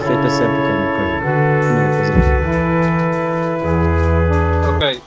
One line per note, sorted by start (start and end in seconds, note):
0.00 1.22 C#3
0.00 1.21 E4
0.00 3.60 A4
0.00 1.22 C#5
1.21 2.43 D3
1.21 2.41 F#4
1.21 4.81 B4
2.42 3.62 E3
2.42 4.22 E4
3.62 4.81 E2
3.62 4.81 G#4
4.25 4.81 D4